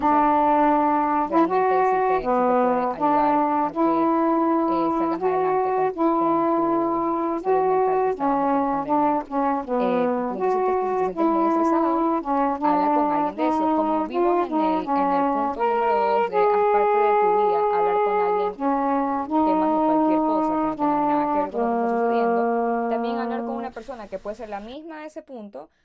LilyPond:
\new Staff \with { instrumentName = "saxophone" } { \time 4/4 \tempo 4 = 81 d'4.~ d'16 e'16 fis'4 b4 | d'4 e'2 fis'4 | e'2 fis'4 cis'4 | d'8 cis'8 b4 fis'4 e'4~ |
e'8 cis'8 d'4 dis'4 f'8 dis'8 | cis'4 ais'4 gis'2~ | gis'4 cis'4 dis'2 | d'4 ais2. | }